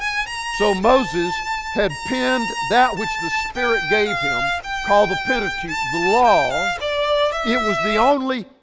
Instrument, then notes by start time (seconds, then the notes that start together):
violin
0.00 G#5
0.26 A#5
0.82 A5
1.89 A#5
2.96 A5
3.55 G5
4.06 F5
4.63 G5
5.67 A5
6.24 G5
6.50 F5
6.80 D5
7.31 E5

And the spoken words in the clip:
So Moses had penned that which the Spirit gave him, called the Pentateuch, the law, it was the only